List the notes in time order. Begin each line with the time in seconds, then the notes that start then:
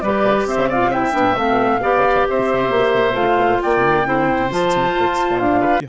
0.00 G3 G4 B4 D5
0.45 C4 C5 E5
0.68 F4 D5 F5
0.90 E4 E5 G5
1.11 B3 D4
1.35 A3 C4 F5
1.81 B3 G4 D5
2.29 C4 C5 E5
2.70 A#3
3.13 A3 F4 F5
3.61 A#3 D5 G5
4.04 C4 E4 C5
4.49 F3 F4 A5
4.95 F4
5.39 D4 F5
5.60 B4